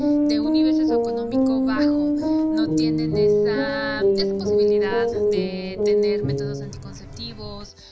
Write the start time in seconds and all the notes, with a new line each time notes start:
0.00 D4
0.44 D#4
0.88 A#3
1.31 C4
1.76 D4
2.21 D#4
2.66 D#3
3.11 G#3
3.55 C#4
3.99 G3
4.44 G#3
4.91 A#3
5.14 G#3
5.34 F#3
5.77 G#3
6.22 C#3